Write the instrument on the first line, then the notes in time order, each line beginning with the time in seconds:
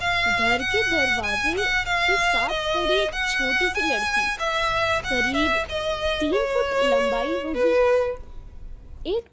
violin
0.00 F5
0.59 F#5
1.22 G#5
1.57 F#5
1.85 F5
2.48 D#5
3.12 F#5
3.74 G#5
4.39 E5
5.04 F#5
5.33 E5
5.69 D#5
6.32 C#5
7.54 B4